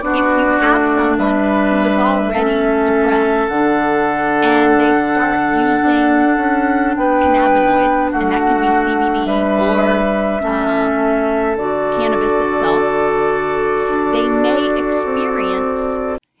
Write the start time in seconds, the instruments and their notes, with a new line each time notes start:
0.00 bassoon B3, clarinet D4, oboe F#4, flute D5
0.60 bassoon A3
1.17 bassoon G3, oboe B4, flute E5
2.31 bassoon A3, clarinet C#4, oboe A4
3.48 bassoon D3, clarinet D4, flute F#5
5.81 bassoon D4
6.37 bassoon C#4
6.94 bassoon B3, oboe B4, flute G5
8.11 bassoon A3, oboe F#4, flute F#5
9.25 bassoon G3, oboe B4, flute E5
10.40 bassoon A3, clarinet C#4, oboe A4
11.56 bassoon D3, clarinet F#4, flute D5
13.88 bassoon D4
15.04 bassoon C4